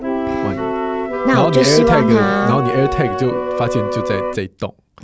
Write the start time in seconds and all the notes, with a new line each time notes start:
0.00 C4 E4 G4 E5
0.54 F#4 A4
1.07 B3 G4 B4
2.16 A#3 F#4 C#5 F#5
3.26 B3 B4 D5